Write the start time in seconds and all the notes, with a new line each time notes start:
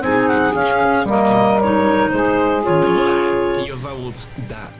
0.00 C4 D#4 G#4 G#5
0.27 F#5
0.54 C#4 F5
1.04 G3 A#3 A#4 D#5
1.60 D#4 C#5
2.09 G#3 G#4 C5
2.62 C#3 F4 C#5